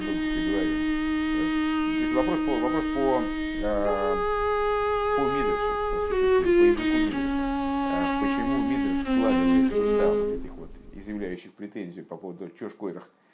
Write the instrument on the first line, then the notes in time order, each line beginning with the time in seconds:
viola
0.00 D#4
3.85 G#4
6.11 F#4
6.44 F4
6.77 D#4
7.12 C#4
9.04 C4
9.70 G#3